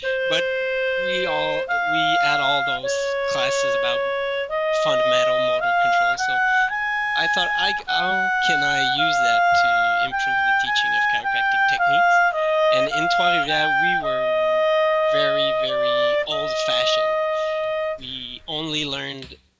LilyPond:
\new Staff \with { instrumentName = "clarinet" } { \time 4/4 \tempo 4 = 107 c''2. f''4~ | f''4 cis''2. | dis''2 f''4 fis''4 | gis''2 fis''2 |
f''2 g''4 gis''4 | g''4 f''4 dis''4 f''4 | g''4 dis''2. | d''4 dis''2. | }